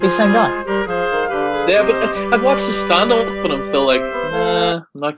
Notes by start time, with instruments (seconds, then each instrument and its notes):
0.00 bassoon F3, clarinet F4, oboe G#4, flute C5
0.20 bassoon G3
0.42 bassoon G#3
0.64 bassoon G3, clarinet G4, oboe A#4
0.85 bassoon F3, clarinet G#4, oboe C5, flute F5
1.11 bassoon D#3
1.28 bassoon D3, clarinet G4, oboe B4
1.51 clarinet G#4
1.71 bassoon C3, clarinet G4, oboe C5, flute D#5
2.14 bassoon G3, oboe B4, flute D5
3.87 bassoon C4, oboe C5, flute E5
4.12 bassoon B3
4.30 bassoon A3, clarinet A4, flute F5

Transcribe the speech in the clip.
He's the same guy. Yeah, but uh, I've watched his stand up, and I'm still like, nah, I'm not